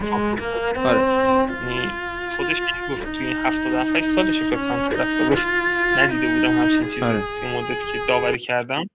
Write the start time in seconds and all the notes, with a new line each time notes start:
0.00 G#3
0.38 A#3
0.75 C4
1.48 F4
3.04 D#4
4.53 C#4
4.94 D#4
5.35 F4
6.10 D#4
6.82 G#4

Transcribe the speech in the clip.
آره. یعنی خودش گفت توی این 77 سالش فکر کنم طرف و گفت ندیده بودم همچین چیزی آره. توی مدتی که داوری کردم.